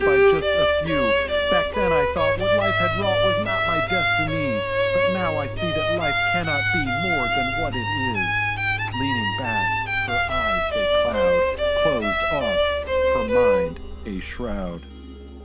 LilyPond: \new Staff \with { instrumentName = "violin" } { \time 4/4 \tempo 4 = 140 g'4 d''4 cis''4 d''4 | b'4 cis''8 d''8 e''4 d''4 | e''4 f''4 cis''2~ | cis''4 dis''4 f''4 fis''4 |
f''2 ais''4 gis''4 | g''8 a''16 ais''4~ ais''16 a''4 g''8 f''8 | e''4 d''4 c''4 d''4 | e''4 d''4 c''4 b'4 | }